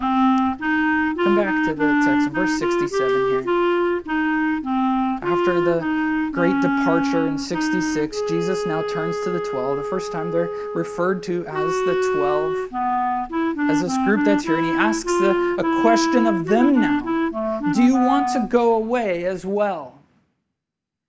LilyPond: \new Staff \with { instrumentName = "clarinet" } { \time 4/4 \tempo 4 = 104 c'4 dis'4 f'8 dis'8 d'4 | dis'8 f'8 g'4 f'4 dis'4 | c'4 f'4 dis'4 cis'4~ | cis'4 dis'4 gis'2~ |
gis'1 | fis'2 b4 e'8 d'8 | c'8 d'8 e'4 f'4 e'4~ | e'8 fis'16 e'16 d'8 e'8 a8 d'16 c'16 b4 | }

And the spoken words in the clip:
Come back to the text in verse 67 here. After the great departure in 66, Jesus now turns to the 12. The first time they're referred to as the 12, as this group that's here, and he asks the, a question of them now Do you want to go away as well?